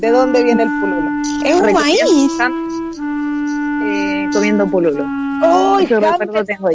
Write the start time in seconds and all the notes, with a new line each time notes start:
0.00 D4
1.97 E4
2.95 D4
4.90 C#4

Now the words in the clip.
de dónde viene el pululo. Es un maíz. Eh, comiendo pululo. ¡Ay, Qué recuerdo tengo ahí.